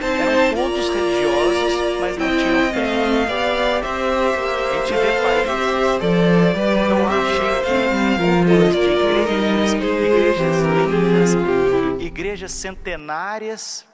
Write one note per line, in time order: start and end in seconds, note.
0.00 0.53 C4
0.00 0.53 D#4
0.00 0.55 C5
0.00 0.55 A5
0.53 2.17 A#3
0.53 2.17 F4
0.53 2.19 D5
0.53 2.18 A#5
2.17 2.73 C4
2.17 2.70 E4
2.17 3.28 D#5
2.17 2.73 G5
2.70 3.27 A3
2.70 3.25 C4
2.70 3.81 F5
3.27 3.82 B3
3.27 4.91 G4
3.27 3.82 D5
3.81 4.34 C4
3.81 6.55 C5
3.81 4.90 E5
4.34 4.89 A#3
4.90 5.17 A3
4.90 5.46 A4
4.90 5.45 F5
5.17 5.44 B3
5.45 6.00 C4
5.45 6.00 G4
5.45 5.99 E5
6.00 6.54 F3
6.00 6.53 A4
6.00 7.09 D5
6.53 7.08 G3
6.53 7.62 G4
6.53 7.09 B4
7.08 7.35 C4
7.08 8.17 C5
7.08 7.63 E5
7.36 7.63 A#3
7.63 7.91 A3
7.63 8.18 C4
7.63 8.45 F5
7.91 8.17 G3
8.17 8.71 F3
8.17 9.25 F4
8.17 8.45 A#4
8.45 8.72 A4
8.45 8.72 D#5
8.72 9.00 A#3
8.72 9.80 A#4
8.72 9.25 D5
9.01 9.27 G#3
9.25 9.82 G3
9.25 10.07 D#4
9.25 9.79 D#5
9.79 10.36 G#3
9.79 10.35 G#4
9.79 10.61 C5
10.11 10.36 F4
10.36 10.89 E3
10.36 12.00 C4
10.36 11.16 G4
10.62 10.89 A#4
10.89 11.44 F3
10.89 11.44 G#4
11.16 11.70 F4
11.45 12.00 C3
11.45 12.00 G4
11.71 11.99 E4